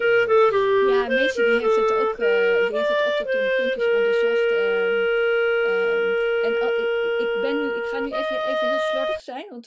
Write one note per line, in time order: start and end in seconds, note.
0.00 0.27 A#4
0.27 0.51 A4
0.51 1.05 G4
1.07 1.34 C5
1.35 1.61 A#4
1.61 2.15 A4
2.18 2.72 A#4
2.72 3.25 D5
3.25 3.77 C5
3.77 8.09 A#4
8.10 9.18 D#5